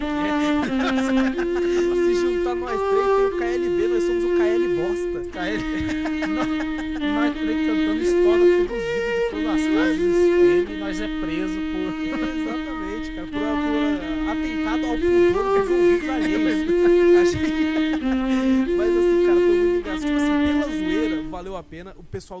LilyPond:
\new Staff \with { instrumentName = "viola" } { \time 4/4 \tempo 4 = 90 d'4 c'4 f'2 | g'4 f'2. | dis'2~ dis'8 d'8 dis'4 | f'4 ais'4 dis'4 f'4 |
dis'1 | d'4 dis'4. f'8 g'8 f'8 | dis'4 f'4 dis'4 c'4 | f'4.~ f'16 dis'16 d'4 dis'4 | }